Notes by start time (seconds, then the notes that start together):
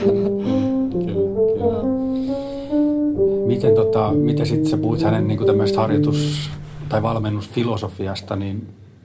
0.00 G3
0.45 C4
0.92 F3
1.14 G3
1.35 A3
1.60 A#3
1.81 C4
2.26 C#4
2.69 D4
3.16 G3
3.61 A3
4.07 D3
4.49 D#3
4.97 E3
5.16 F#3
5.41 G3
5.86 D3